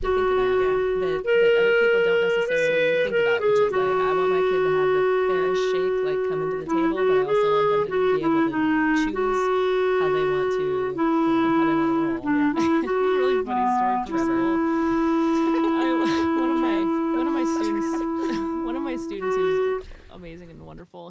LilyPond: \new Staff \with { instrumentName = "clarinet" } { \time 4/4 \tempo 4 = 97 fis'2 ais'2 | b'4 ais'8 gis'8 fis'2~ | fis'2~ fis'8. e'8 fis'8 gis'16~ | gis'8. fis'8 e'8 dis'4 fis'4~ fis'16~ |
fis'4.~ fis'16 e'2 d'16~ | d'16 e'8 fis'4 b4 e'4~ e'16~ | e'1~ | e'2. fis'4 | }